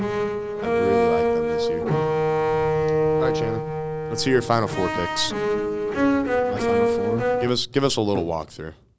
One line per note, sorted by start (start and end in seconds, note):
0.00 0.62 G#3
0.62 1.88 A#3
1.89 4.70 D#3
4.72 5.31 D#4
5.31 5.93 G#3
5.93 6.25 C#4
6.25 6.57 B3
6.58 7.18 A#3
7.18 7.49 B3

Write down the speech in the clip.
I really like them this year. All right, Chandler, let's hear your Final Four picks. My final four. Give us give us a little walkthrough.